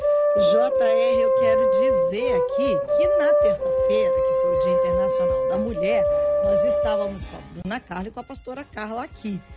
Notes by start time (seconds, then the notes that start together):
0.00 D5
0.70 C5
2.17 B4
2.48 C#5
2.87 D5
3.59 C5
5.73 D5